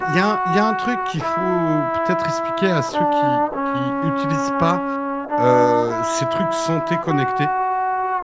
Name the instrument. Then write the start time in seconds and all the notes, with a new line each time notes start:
trombone
0.00 F#4
1.20 E4
2.92 D4
3.53 C#4
5.28 D4
5.89 E4
7.08 F#4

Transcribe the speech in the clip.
Il y a, y a, un truc qu'il faut peut-être expliquer à ceux qui n'utilisent pas euh, ces trucs santé connectés,